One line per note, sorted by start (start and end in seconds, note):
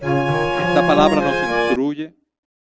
0.00 0.28 C#3
0.00 1.76 F4
0.00 1.17 C#5
0.00 1.05 G#5
0.28 0.58 D#3
0.61 0.90 F3
0.90 1.16 G3
1.05 1.19 A#5
1.16 1.45 G#3
1.16 1.47 C5
1.16 1.76 G#5
1.46 1.75 A#3
1.46 1.76 D5